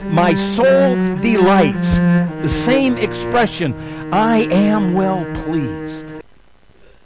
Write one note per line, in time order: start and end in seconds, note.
0.00 0.56 G3
0.61 1.17 F#3
1.17 1.73 G3
1.73 2.27 F3
2.27 2.83 D#3
2.83 3.39 A#2
3.40 6.21 D#3